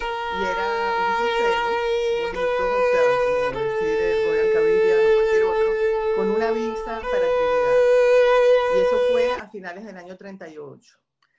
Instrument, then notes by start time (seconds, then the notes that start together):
violin
0.00 A#4
2.35 B4
3.53 A4
7.03 B4